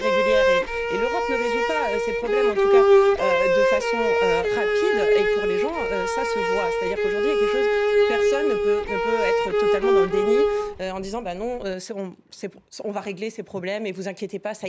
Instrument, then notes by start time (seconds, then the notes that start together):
violin
0.00 C5
0.66 A#4
2.26 G#4
2.55 G4
3.18 C5
3.80 A#4
4.43 G#4
5.73 A#4
6.95 G#4
8.87 A#4
9.50 G#4
9.81 G4
10.10 G#4